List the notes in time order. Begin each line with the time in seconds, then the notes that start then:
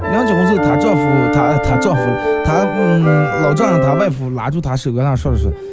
0.00 C#4 E4 A4 A5
0.54 D4 F5
1.66 C4
1.93 B3 G4 G5
2.21 A3 A4
2.47 G3 B4
2.74 A3 C5
3.02 B3 G4 D5 F5
3.29 G3 B4
3.55 C4 C5 E5